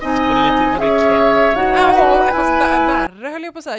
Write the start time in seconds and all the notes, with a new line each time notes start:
0.00 C4 D#4 D#5 G#5
0.76 C#4 G#4 C#5 E5
1.54 D#4 F#4 F#5
1.93 B4
2.30 E4 G#5